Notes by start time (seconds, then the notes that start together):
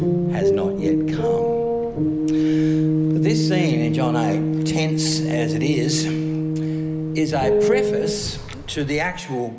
0.00 F3
0.39 G3
0.78 D#3
1.17 A#3
1.96 D#3
7.40 G#3